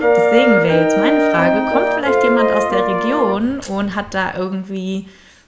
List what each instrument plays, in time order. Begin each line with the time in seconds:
0.00 tuba A#3, trombone A#4, horn D5, trumpet F5
0.67 tuba D#4, horn D#5, trumpet G5
1.02 tuba D4
1.36 tuba C4, trombone D#4
1.70 tuba A#3, horn D5
2.02 tuba A3, trombone F4, horn C5, trumpet F5
2.37 trumpet D#5
2.69 tuba A#3, horn A#4, trumpet D5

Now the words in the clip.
Deswegen wäre jetzt meine Frage, kommt vielleicht jemand aus der Region und hat da irgendwie